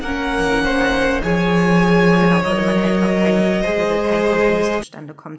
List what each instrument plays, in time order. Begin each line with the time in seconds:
0.00 cello A#3, viola C#4, violin A#4 F#5
0.63 violin C5
1.22 cello F3, viola G#4, violin C#5 G#5
2.43 cello F#3, viola A#4, violin D#5
3.61 cello G#3, viola G#4, violin C5